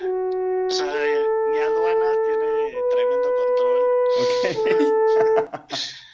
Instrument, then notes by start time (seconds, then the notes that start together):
horn
0.00 F#4
0.90 A4
2.72 B4
4.54 A4